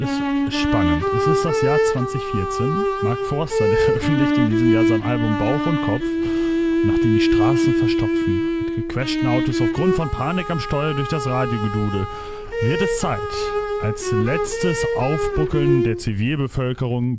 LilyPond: \new Staff \with { instrumentName = "viola" } { \time 4/4 \tempo 4 = 120 cis'4 d'4 g'4 a'4 | g'2. a'4 | d'4 e'4 d'2 | e'1~ |
e'2 dis'4 e'8 fis'8 | gis'1~ | gis'4 ais'4 gis'2 | fis'8 gis'8 ais'4 gis'8. fis'16 f'4 | }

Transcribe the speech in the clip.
es spannend. Es ist das Jahr 2014. Mark Forster, der veröffentlicht in diesem Jahr sein Album Bauch und Kopf. Und nachdem die Straßen verstopfen, mit gecrashten Autos aufgrund von Panik am Steuer durch das Radiogedudel, wird es Zeit, als letztes Aufbuckeln der Zivilbevölkerung